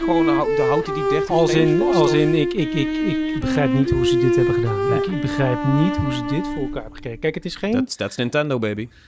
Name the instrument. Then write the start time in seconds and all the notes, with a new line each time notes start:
viola
0.00 E4
0.42 A4
0.85 G4
1.28 F4
2.56 D#4
3.41 C4
3.84 F4
4.65 G4
5.10 D4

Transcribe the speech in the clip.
Gewoon, hou- de houdt hij die 30 Als in, vast, als of- in ik, ik, ik, ik begrijp niet hoe ze dit hebben gedaan. Nee. Ik, ik begrijp niet hoe ze dit voor elkaar hebben gekregen. Kijk, het is geen, That's, that's Nintendo, baby.